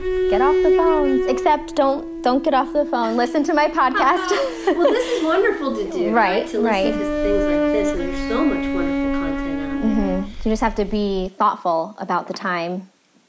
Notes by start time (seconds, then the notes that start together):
0.00 F#4
1.51 E4
6.82 D4
7.97 C#4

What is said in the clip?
get off the phones. Except don't don't get off the phone. Listen to my podcast. well, this is wonderful to do, right? Right, To listen right. to things like this, and there's so much wonderful content out there. You just have to be thoughtful about the time.